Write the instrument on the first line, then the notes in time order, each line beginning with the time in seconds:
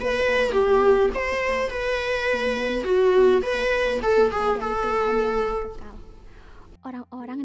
viola
0.00 B4
0.51 G4
1.14 C5
1.70 B4
2.83 F#4
3.42 B4
4.02 A4
4.31 G#4
4.60 A4